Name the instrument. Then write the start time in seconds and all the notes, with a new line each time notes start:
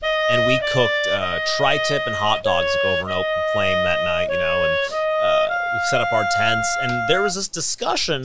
clarinet
0.02 D#5
0.61 D5
1.19 D#5
2.44 C#5
3.06 D#5
4.28 C#5
4.90 D#5
5.48 F5